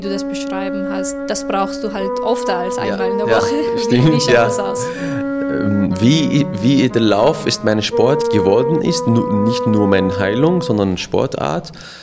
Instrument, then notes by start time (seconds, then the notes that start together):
bassoon
0.00 C#4
1.96 B3
2.96 A#3
3.97 B3
4.94 C#4
5.88 F#3
6.88 G#3
7.90 A#3
8.83 B3